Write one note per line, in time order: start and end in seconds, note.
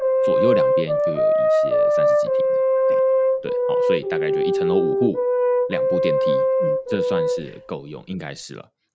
0.00 0.86 C5
0.87 1.15 D5
1.15 1.70 D#5
1.70 2.25 D5
2.25 3.40 C5
3.44 4.01 B4
4.02 5.13 G4
5.13 5.69 B4
5.69 6.84 C5
6.85 7.43 B4